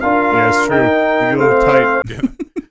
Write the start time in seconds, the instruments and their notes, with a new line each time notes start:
0.00 tuba D4, trombone F4, horn A#4, trumpet F5
0.68 trombone D#4, tuba D#4, trumpet G5
1.35 tuba A3, trombone C4, horn C5, trumpet F5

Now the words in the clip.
Yeah, it's true. They get a little tight.